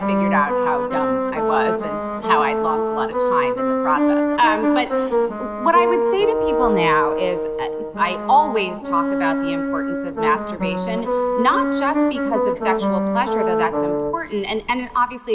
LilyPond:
\new Staff \with { instrumentName = "bassoon" } { \time 4/4 \tempo 4 = 136 g4 b4 c'4 a4 | gis4 a2 b4 | c'4 d'4 dis'8 d'8 c'8 ais8 | gis4 ais4 dis2~ |
dis2 gis2 | cis'2. a8 gis8 | fis4 b4 cis'4 d'8 cis'8 | b8 a8 g4 a4 d4 | }